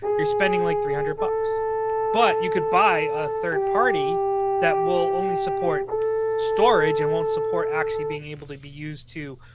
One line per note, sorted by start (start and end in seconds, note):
0.02 1.17 G#4
1.17 3.52 A4
3.52 5.87 G4
5.88 8.22 A4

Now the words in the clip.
you're spending like 300 bucks. But you could buy a third party that will only support storage and won't support actually being able to be used to